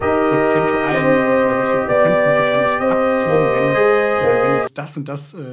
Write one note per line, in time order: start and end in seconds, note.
0.00 0.92 D#4
0.00 3.73 G4
0.00 0.92 A#4
0.00 1.88 D#5
0.92 1.86 C4
0.92 1.88 C5
1.87 2.79 B3
1.87 2.79 D5
1.87 2.81 D5
2.79 3.26 C4
2.79 4.67 C5
2.79 4.67 D#5
3.28 3.73 A#3
3.73 4.20 G#3
3.73 4.67 G#4
4.22 4.67 A#3